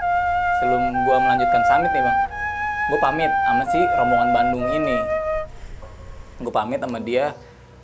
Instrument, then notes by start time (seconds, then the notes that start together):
flute
0.00 F5
0.92 G5
1.37 F5
1.81 G5
2.30 G#5
3.19 G5
3.65 F5
4.57 D#5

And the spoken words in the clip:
sebelum gue melanjutkan summit nih bang gue pamit sama si rombongan Bandung ini gue pamit sama dia